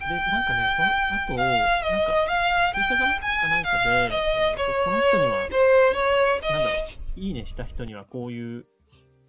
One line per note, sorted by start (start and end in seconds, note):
0.00 1.37 G5
1.37 1.82 F5
1.82 2.28 D#5
2.28 2.73 F5
2.73 3.19 G5
3.21 3.63 G#5
3.63 4.09 F5
4.10 4.56 D#5
4.57 5.48 C#5
5.51 5.94 C5
5.94 6.39 C#5
6.42 6.88 D#5